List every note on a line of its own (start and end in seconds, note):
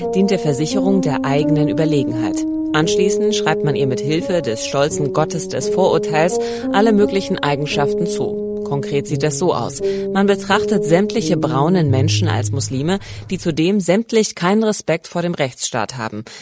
0.00 0.70 A#3
0.70 1.40 C4
1.40 2.10 D4
2.10 2.79 D#4
2.80 4.19 G#3
4.19 4.88 C#4
4.89 5.59 F#3
5.59 6.29 G#3
6.29 6.62 A#3
6.62 6.97 C4
7.00 7.70 C#4
7.70 9.09 G#3
9.09 9.78 C#3
9.79 10.48 G3
10.50 11.17 G#3
11.17 11.86 D#3
11.86 12.55 G#2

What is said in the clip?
dient der Versicherung der eigenen Überlegenheit. Anschließend schreibt man ihr mit Hilfe des stolzen Gottes des Vorurteils alle möglichen Eigenschaften zu. Konkret sieht das so aus. Man betrachtet sämtliche braunen Menschen als Muslime, die zudem sämtlich keinen Respekt vor dem Rechtsstaat haben.